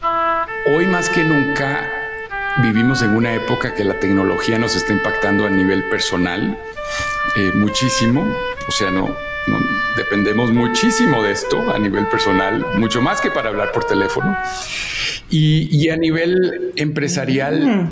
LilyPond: \new Staff \with { instrumentName = "oboe" } { \time 4/4 \tempo 4 = 131 e'4 a'2.~ | a'4 g'4 fis'4 b'4 | a'1~ | a'2~ a'8. d''4~ d''16~ |
d''8. c''4 b'4 cis''4 d''16~ | d''2. a'4~ | a'4 b'4 a'4. b'8 | cis''4. b'8 ais'4 fis'4 | }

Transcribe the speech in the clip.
hoy más que nunca vivimos en una época que la tecnología nos está impactando a nivel personal eh, muchísimo, o sea, no, no, dependemos muchísimo de esto a nivel personal, mucho más que para hablar por teléfono. Y, a nivel empresarial mm.